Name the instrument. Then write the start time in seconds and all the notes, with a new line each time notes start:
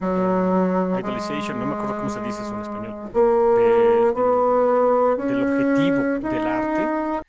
bassoon
0.00 F#3
1.02 G#3
3.13 A#3
4.14 B3
5.16 C#4
6.22 D#4